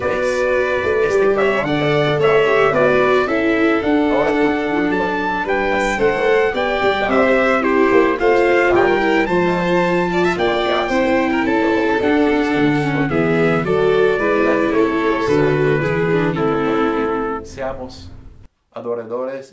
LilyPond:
<<
  \new Staff \with { instrumentName = "trumpet" } { \time 4/4 \tempo 4 = 110 d''2~ d''8 e''8 fis''4 | e''4 d''4 e''4 fis''4~ | fis''4 a''4 g''4 fis''4 | g''4 e''4 c''4 f''4 |
g''4 a''2 g''4~ | g''4 a''4 fis''2 | e''4 d''2 cis''4 | b'2 a'2 | }
  \new Staff \with { instrumentName = "violin" } { \time 4/4 b'2~ b'8 cis''8 d''4 | cis''4 b'4 a'2~ | a'2 b'4 c''4 | d''4 c''4 g'4 c''4 |
ais'4 c''4. d''16 e''16 d''4 | c''8. ais'16 a'2. | gis'4 a'4 b'4 a'4~ | a'4 gis'4 e'2 | }
  \new Staff \with { instrumentName = "viola" } { \time 4/4 fis'2 g'4 a'4~ | a'8 g'8 fis'4 e'4 d'4~ | d'2. a'4 | g'2 e'4 f'4~ |
f'8 e'8 f'2. | e'2 d'4. cis'8 | b4 fis'4 e'2 | fis'4 e'8 d'8 c'2 | }
  \new Staff \with { instrumentName = "tuba" } { \time 4/4 b4. a8 g4 d4 | a4 b4 cis'4 d'4~ | d'4 fis4 g4 a4 | b8 g8 c'4. ais8 a4 |
g4 f2 ais4 | c'4 cis'4 d'4 d4 | e4 fis4 gis4 a4 | d4 e4 a2 | }
>>